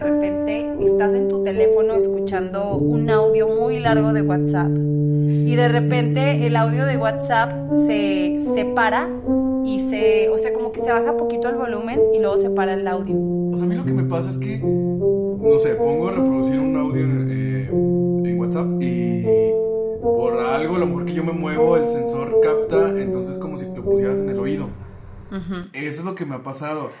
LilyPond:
\new Staff \with { instrumentName = "tuba" } { \time 4/4 \tempo 4 = 78 d'4 g4 a8 g8 fis8 d8 | a4 d2.~ | d4 cis'4 d'4 b4 | c'4 a4 ais4. a8 |
g4 f4 c4 f8 g8 | a8 ais8 c'4 c4 f4~ | f4 a4 ais4 f4 | ais4 a8 g8 fis4 g4 | }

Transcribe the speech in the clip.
repente estás en tu teléfono escuchando un audio muy largo de WhatsApp y de repente el audio de WhatsApp se separa y se, o sea, como que se baja poquito el volumen y luego se para el audio. O sea, a mí lo que me pasa es que, no sé, pongo a reproducir un audio en, eh, WhatsApp y por algo, a lo mejor que yo me muevo, el sensor capta, entonces como si lo pusieras en el oído. Eso es lo que me ha pasado.